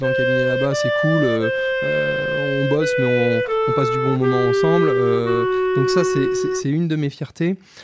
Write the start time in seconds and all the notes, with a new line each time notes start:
0.01 C5
0.70 D5
1.40 C5
2.79 B4
3.47 A4
4.20 G4
5.23 F#4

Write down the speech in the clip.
dans le cabinet là-bas, c'est cool, euh, euh, on bosse mais on, passe du bon moment ensemble. Euh, donc ça c'est une de mes fiertés.